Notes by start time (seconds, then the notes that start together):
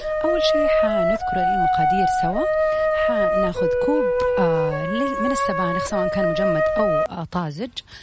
0.00 D#5
0.87 E5
1.18 F#5
2.32 D#5
3.55 B4
4.70 C#5
5.89 D#5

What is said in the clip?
أول شيء حنذكر المقادير سوا. حناخذ كوب آه، من السبانخ سواء كان مجمد أو طازج.